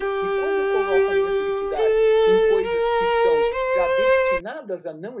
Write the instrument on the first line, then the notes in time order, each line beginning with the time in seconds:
violin
0.00 G4
1.76 A4
2.64 A#4
3.52 C5